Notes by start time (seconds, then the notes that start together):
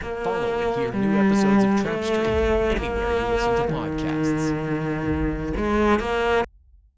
0.02 A#3
0.92 G3
1.84 A3
2.77 A#3
3.68 D#3
5.56 G#3
5.99 A#3